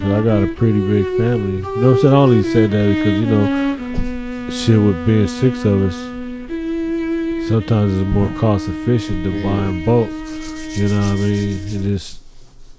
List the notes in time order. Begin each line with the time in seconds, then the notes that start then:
0.00 D4
0.28 E4
0.57 F#4
1.62 G4
2.18 F#4
2.43 E4
2.69 D#4
3.22 C#4
3.77 B3
6.49 E4
7.59 D#4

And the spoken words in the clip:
'Cause I got a pretty big family. You know what I'm saying? I only said that because, you know, shit with being six of us, sometimes it's more cost efficient to buy in bulk, you know what I mean? And just